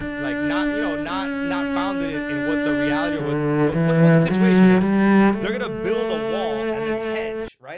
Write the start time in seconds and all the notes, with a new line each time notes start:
0.00 D4
1.09 C#4
2.12 D4
3.19 D3
3.73 E3
4.30 F#3
4.81 G3
5.33 A3